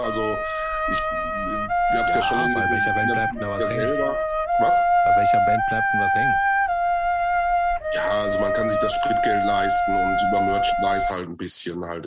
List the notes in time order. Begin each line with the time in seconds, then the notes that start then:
0.02 D#5
1.68 F5
2.21 G5
3.35 D#5
4.46 F5
5.57 G5
6.67 F5
7.80 D#5
8.90 F5